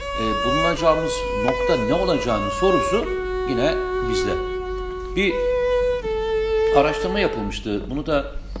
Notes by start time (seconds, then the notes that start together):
0.00 C#5
0.77 B4
2.27 C#5
3.03 F#4
5.28 B4
6.02 A4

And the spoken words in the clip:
e, bulunacağımız nokta ne olacağının sorusu yine bizde. Bir araştırma yapılmıştı. Bunu da